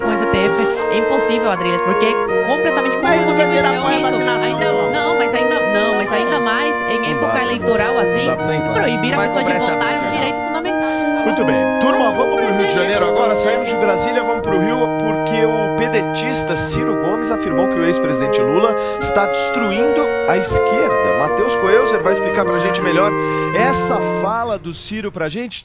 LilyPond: <<
  \new Staff \with { instrumentName = "trumpet" } { \time 4/4 \tempo 4 = 79 ais'4 c''4 cis''4 dis''4 | f''4 fis''4 f''4 dis''4 | d''2 dis''4 fis''4 | f''2 g''4 gis''4 |
g''4 f''2 g''4~ | g''2 dis''2~ | dis''4 f''4 fis''4 f''8 dis''8 | d''4 dis''8 d''8 c''2 | }
  \new Staff \with { instrumentName = "horn" } { \time 4/4 f'8 g'8 a'4 ais'2 | gis'4 fis'4 b'8 ais'4 gis'8 | ais'1~ | ais'2. c''4 |
g'4 c''4 ais'2~ | ais'2. c''4~ | c''4 cis''2 c''4 | ais'2. a'4 | }
  \new Staff \with { instrumentName = "trombone" } { \time 4/4 cis'4 dis'4 f'4 ais8 c'8 | d'4 dis'4. d'8 dis'4 | f'2 ais4 dis'4 | d'2 dis'2~ |
dis'2 d'4 dis'4~ | dis'2 g'2 | gis'2 ais'4 f'4~ | f'4 dis'8 f'8 g'4 f'8 dis'8 | }
  \new Staff \with { instrumentName = "tuba" } { \time 4/4 ais2~ ais8 gis8 fis4 | f4 dis4 gis8 ais8 b4 | ais2 fis8 f8 dis4 | ais2 dis'8 d'8 c'4 |
ais4 gis4 ais4 dis4~ | dis2 dis'4 c'4 | gis4 cis'4 ais4 a4 | ais8 a8 g8 f8 dis4 f4 | }
>>